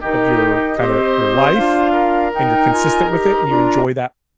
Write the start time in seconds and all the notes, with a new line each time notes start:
0.00 D#3 D#4 G4 D#5
0.76 C4 G4 C5
1.53 D4 F4 F5
1.92 A#4
2.32 D#4 G5
2.70 F4 G#5
3.09 G4 A#5
3.47 D4 F4